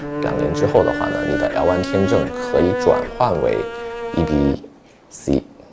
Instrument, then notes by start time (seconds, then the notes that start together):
cello
0.00 D3
0.75 D4
1.53 C#4
2.27 B3
3.06 A#3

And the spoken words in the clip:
两年之后的话呢，你的 L1 签证可以转换为 EB-C。